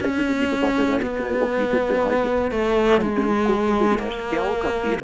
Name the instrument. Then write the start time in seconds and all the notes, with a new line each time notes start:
cello
0.00 C#4
1.01 B3
2.51 A3
3.00 G#3
3.99 A#3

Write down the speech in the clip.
Ek moet 'n nuwe battery kry of hier te draai. Gaan drink koffie by die herstelkafee Mm.